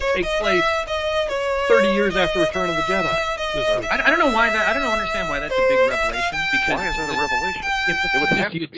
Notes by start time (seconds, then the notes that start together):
0.00 C#5
0.22 D#5
0.43 E5
0.87 D#5
1.28 C#5
2.09 D#5
2.53 E5
3.37 D#5
3.82 E5
5.49 C5
5.90 E5
6.13 F5
6.32 G5
6.77 A5
7.62 G5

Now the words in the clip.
take place 30 years after Return of the Jedi this Uh, week. I, I don't know why that. I don't know understand why that's a big revelation. Because Why is if that a revelation? If the, It would Just have you to be.